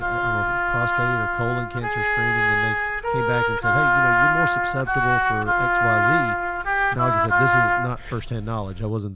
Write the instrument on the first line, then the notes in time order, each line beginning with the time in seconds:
oboe
0.00 F4
1.81 G#4
3.03 A#4
3.61 F4
4.85 F#4
5.45 F4
6.64 G4
6.97 E4
7.29 F4